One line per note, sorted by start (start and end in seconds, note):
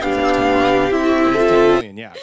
0.00 0.90 B3
0.00 0.91 D4
0.00 1.32 G4
0.00 0.92 F5
0.90 1.81 C4
0.90 1.36 E4
0.90 1.81 E5
1.32 1.81 F4
1.32 1.78 A4